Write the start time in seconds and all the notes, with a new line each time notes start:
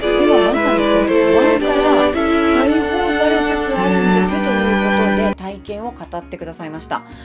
0.00 B3 F4 G#4 D5
0.25 A3 A4
0.52 G#3 E4 B4 E5
0.78 D5
1.06 A3 A4 C5
1.59 B3 D4 G4 D5
2.13 C#4 E4 A4 E5
2.67 D4 F#5
3.74 F#3 A5
4.27 G3 B4 G5